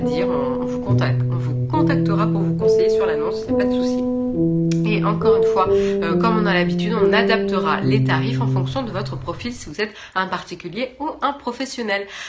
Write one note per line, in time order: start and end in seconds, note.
0.00 0.87 B3
0.88 1.73 B2
1.73 2.59 E3
2.59 3.46 A3
3.48 4.33 B3
4.33 5.20 E3
5.21 5.65 A3
5.65 6.09 G3
6.09 6.96 F3
6.96 7.82 G3
7.82 8.69 C3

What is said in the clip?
dire. On, vous, on vous contactera pour vous conseiller sur l'annonce, il n'y a pas de souci. Et encore une fois, euh, comme on a l'habitude, on adaptera les tarifs en fonction de votre profil si vous êtes un particulier ou un professionnel.